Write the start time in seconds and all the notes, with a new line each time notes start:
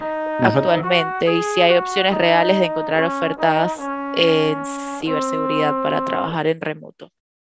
0.00 D#4
0.83 F#4
1.26 G#4
1.69 F#4
2.10 D#4
2.96 C#4
3.38 D#4
3.77 C#4
5.05 C4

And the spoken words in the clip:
actualmente y si hay opciones reales de encontrar ofertas en ciberseguridad para trabajar en remoto.